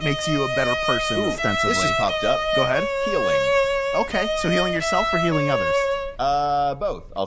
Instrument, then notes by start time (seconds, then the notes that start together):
violin
0.00 D#5
1.37 E5
2.08 D#5
2.73 C#5
4.10 D#5
4.80 E5
5.31 C#5